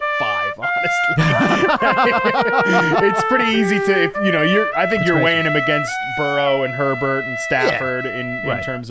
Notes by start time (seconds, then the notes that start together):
0.00 D5
0.62 F5
1.17 D5
1.79 C5
2.36 A#4
2.94 A4
3.53 G4
4.14 D5
4.72 E5
5.87 F#5
6.46 E5